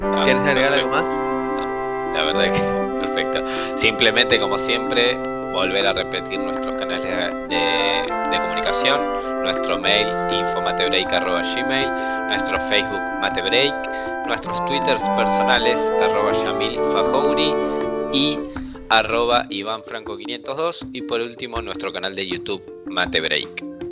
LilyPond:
<<
  \new Staff \with { instrumentName = "flute" } { \time 4/4 \tempo 4 = 104 b'4 c''2. | d''4 e''2.~ | e''1~ | e''4 g''8 f''16 g''16 f''2 |
e''4 f''2 g''4~ | g''1~ | g''4 a''4 g''4 e''4~ | e''4 d''2. | }
  \new Staff \with { instrumentName = "violin" } { \time 4/4 g'1~ | g'1~ | g'1~ | g'2 c''4 d''4 |
c''1~ | c''1~ | c''2 b'4 a'4~ | a'8 g'8 fis'2. | }
  \new Staff \with { instrumentName = "trombone" } { \time 4/4 d'4 e'2. | b4 c'2.~ | c'1~ | c'4 d'4 a'4 g'4~ |
g'4 a'2 e'4~ | e'1~ | e'4 f'8 e'8 d'4. b8 | cis'4 a2. | }
  \new Staff \with { instrumentName = "bassoon" } { \time 4/4 g4 c2. | g4 c'2 c4~ | c2. c'4~ | c'4 b4 a4 b4 |
c'4 f2 c'4~ | c'1~ | c'4 f4 g4 a4 | a,4 d2. | }
>>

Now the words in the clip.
quieres agregar algo más? No, la verdad que perfecto. Simplemente, como siempre, volver a repetir nuestros canales de, comunicación, nuestro mail infomatebreak.gmail, nuestro Facebook matebreak, nuestros twitters personales arroba Yamil y arroba ivanfranco502 y por último nuestro canal de YouTube Mate Break.